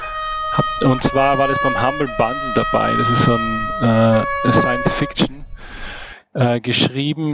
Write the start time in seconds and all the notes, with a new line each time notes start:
0.00 D#5
1.03 C#5
2.05 D#5
4.11 C#5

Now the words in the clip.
Hab, und zwar war das beim Humble Bundle dabei. Das ist so ein äh, Science Fiction äh, geschrieben.